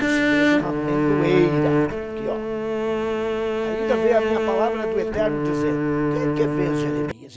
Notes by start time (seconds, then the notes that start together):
0.00 D4
0.60 D3
1.89 A3
5.16 D3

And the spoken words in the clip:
disse: Vejo uma amendoeira. Aqui, ó. Ainda veio a minha palavra do Eterno dizendo: Que é que vês, Jeremias?